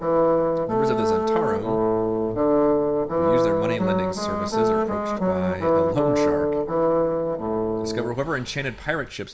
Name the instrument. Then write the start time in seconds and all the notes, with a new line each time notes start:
bassoon
0.00 E3
0.67 A3
1.62 A2
2.34 D3
3.08 E3
3.78 F#3
4.15 G#3
4.50 A3
4.87 G#3
5.19 F#3
5.59 E3
5.93 D3
6.66 E3
7.37 A2